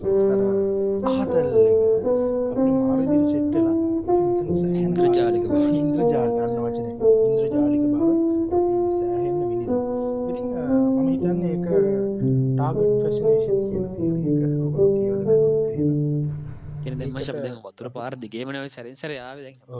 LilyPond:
\new Staff \with { instrumentName = "tuba" } { \time 4/4 \tempo 4 = 118 g2 c'8 b8 a4 | b4 c'4 d'4 e'4 | f'8. f4 f'4 d'4 ais16~ | ais4.~ ais16 a4 d'4 e'16~ |
e'8. f'2~ f'16 b4~ | b4 c'4 f4 g4 | c4 gis4 a8 g8 fis8 e8 | d4 g4 a4 d4 | }